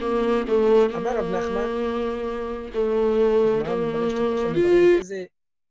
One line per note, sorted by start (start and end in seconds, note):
0.00 0.45 A#3
0.47 0.89 A3
0.89 2.71 A#3
2.74 3.65 A3
3.66 4.55 A#3
4.55 5.00 F4